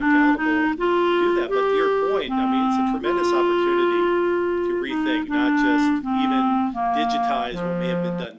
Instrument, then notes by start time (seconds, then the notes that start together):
clarinet
0.00 D4
0.36 D#4
0.77 F4
1.47 G4
2.27 C4
3.01 F4
4.86 D#4
5.27 D4
6.02 C4
6.73 A#3
7.51 F3